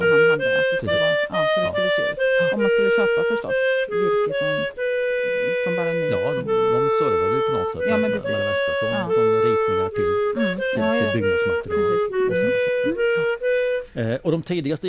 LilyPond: \new Staff \with { instrumentName = "clarinet" } { \time 4/4 \tempo 4 = 139 ais'4 c''4 d''4 dis''4 | d''4 c''4 ais'2 | c''4 gis'4 cis''4 b'4~ | b'2. a'4~ |
a'2 b'4 cis''4~ | cis''4 a'2 gis'4 | cis''8 c''8 cis''4 ais'4 gis'4 | fis'8 b'4. ais'4 b'4 | }